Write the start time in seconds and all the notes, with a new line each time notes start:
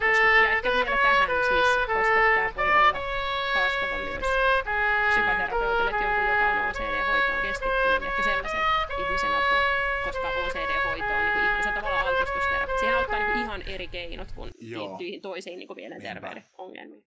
0.00 A4
0.63 B4
0.86 C#5
1.28 B4
1.87 A4
2.57 D5
2.93 C#5
4.21 C5
4.65 G#4
5.51 A#4
5.91 G#4
6.74 C#5
7.61 C5
8.00 C#5
8.44 D#5
8.89 C#5
10.13 C5
10.54 C#5
10.98 G#4
11.84 C#5
12.04 C5
12.25 C#5
12.67 C5
13.08 G#4